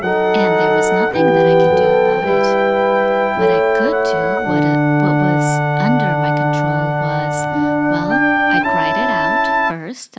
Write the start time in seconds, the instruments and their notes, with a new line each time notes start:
0.00 tuba F#3, trombone D#4, horn A4, trumpet F#5
1.10 tuba E3, trombone B3, horn G4, trumpet G5
1.69 tuba F#3, horn A4
2.22 tuba G3, trombone E4, horn B4
3.37 tuba A3, horn C#5
3.91 trumpet F#5
4.42 tuba D3, trombone D4
4.49 horn A4
7.51 tuba D4
8.08 trumpet G5
8.62 tuba C#4, trombone E4, trumpet A5